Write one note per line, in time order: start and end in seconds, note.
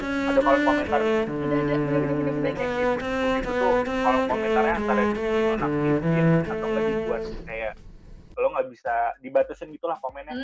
0.00 0.41 C#4
0.41 0.84 D4
0.87 1.27 A3
1.27 2.56 D3
2.56 2.99 B3
3.00 3.43 C4
3.44 3.86 B3
3.86 4.29 C4
4.31 4.74 A3
4.75 5.15 G#3
5.15 5.58 A3
5.61 6.01 D3
6.01 6.45 E3
6.45 7.31 A3